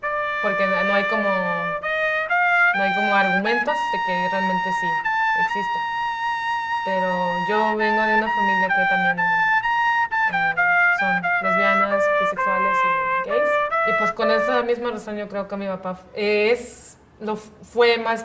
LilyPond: \new Staff \with { instrumentName = "trumpet" } { \time 4/4 \tempo 4 = 131 d''1 | dis''4 f''4 g''4. gis''8 | ais''2. a''4 | ais''1~ |
ais''4 a''4 ais''4 g''4 | a''4 ais''4 a''8 g''8 f''4 | g''8 f''8 e''4 d''4 c''4~ | c''4 d''4 e''4 d''4 | }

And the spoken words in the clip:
porque no hay como, no hay como argumentos de que realmente sí exista. Pero yo vengo de una familia que también eh, son lesbianas, bisexuales y gays. Y pues con esa misma razón yo creo que mi papá es, lo fue más